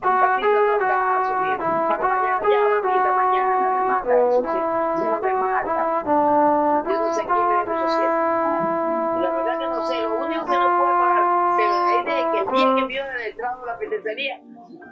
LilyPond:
\new Staff \with { instrumentName = "trombone" } { \time 4/4 \tempo 4 = 149 fis'4 gis'4 fis'2 | e'4 fis'4 gis'4 fis'4~ | fis'2 b4 e'4~ | e'4 fis'4 e'4 d'4~ |
d'4 e'4 f'4 e'4~ | e'1~ | e'2 f'2~ | f'2 e'4 c'4 | }